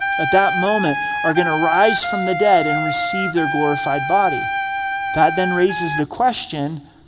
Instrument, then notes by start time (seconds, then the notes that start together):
trumpet
0.00 G5
0.66 G#5
1.34 G5
2.02 F5
3.36 G5
5.68 G#5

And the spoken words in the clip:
at that moment are going to rise from the dead and receive their glorified body. That then raises the question